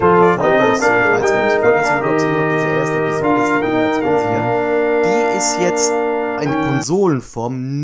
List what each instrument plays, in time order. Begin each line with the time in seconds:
0.00 tuba F3, trombone F4, horn A4, trumpet C5
0.21 trumpet D5
0.38 tuba C4, trombone D#4, horn G4, trumpet D#5
0.60 horn A4
0.79 tuba A#3, trombone D4, horn A#4, trumpet F5
1.02 tuba G#3
1.20 tuba G3, trombone D#4, trumpet G5
1.40 tuba G#3
1.62 tuba A#3, trumpet F5
1.83 trombone D4
2.00 tuba D#3, trombone G4, trumpet D#5
3.21 tuba D4, trombone F4, trumpet F5
3.62 trombone D#4, tuba D#4, trumpet G5
4.01 tuba A#3, trombone D4, trumpet F5
6.44 tuba D#3, trombone C#4, trumpet G5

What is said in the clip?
die Vollversion, ich weiß gar nicht, ob es die Vollversion oder ob es immer noch diese erste Episode ist, da bin ich mir jetzt unsicher. Mhm. Die ist jetzt eine Konsolenform